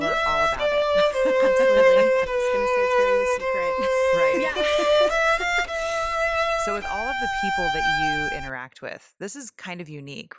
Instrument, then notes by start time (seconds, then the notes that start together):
violin
0.00 E5
0.59 D5
1.13 C5
2.26 B4
3.40 C5
4.55 D5
5.10 E5
5.38 F5
5.67 E5
6.81 G5